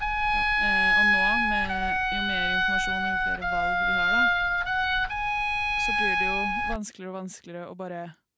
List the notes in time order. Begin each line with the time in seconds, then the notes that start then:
0.00 G#5
1.68 F#5
3.41 F5
4.65 F#5
5.09 G#5